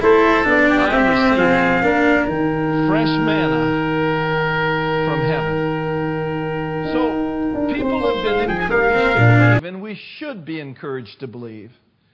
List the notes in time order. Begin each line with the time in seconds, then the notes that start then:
0.00 A3 E4 A4 C5
0.43 B3 D4 D5
0.69 G4
0.91 C4 E5
1.35 F3 G#4 F5
1.81 A#3 D4 A#4
2.27 D#3 D#4 G5
6.84 D#4
7.54 D4
7.79 C4 C5
8.00 A#3
8.23 G#3 F5
8.47 F3 G#4 G5
8.59 G#5
8.69 A#3 A#4 F5
8.93 C4
9.16 A#2 D4
9.39 G#4